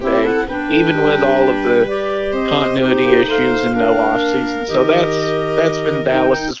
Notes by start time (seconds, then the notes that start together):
0.00 C4 E4 G4 E5
0.23 A4 F#5
0.47 B3 D4 B4 G5
0.68 A3
0.93 G3
1.86 G4 D5
2.32 C4 C5 D#5
2.78 D#4 G4 C5
3.03 A#3
3.26 A3 C5 F5
3.71 A#3 D4 A#4
4.66 D#3 G4 D#5
6.05 D#4 G5